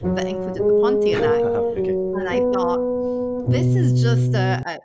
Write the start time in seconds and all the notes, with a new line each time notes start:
0.03 F#3
0.58 G#3
1.19 A#3
1.75 F#3
2.30 B3
3.46 B2